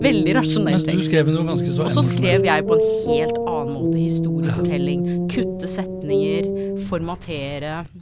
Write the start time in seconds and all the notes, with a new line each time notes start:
0.00 D#3
1.48 F3
2.29 G3
2.65 A3
3.05 A#3
3.78 E3
4.57 F3
5.33 F#3
6.07 G3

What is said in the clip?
Veldig rasjonell tekst. Mens du skrev noe ganske så Og så skrev jeg på en helt annen måte. Historiefortelling. Kutte setninger. Formatere.